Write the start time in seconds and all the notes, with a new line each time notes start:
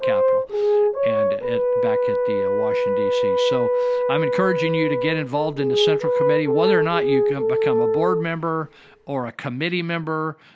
0.00 C5
0.49 G#4
0.93 C#5
1.40 B4
5.32 A4
5.56 G#4
6.00 B4
6.44 A4
6.90 G#4
7.36 A4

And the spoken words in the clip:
Capitol and at back at the uh, Washington D.C. So I'm encouraging you to get involved in the Central Committee, whether or not you can become a board member or a committee member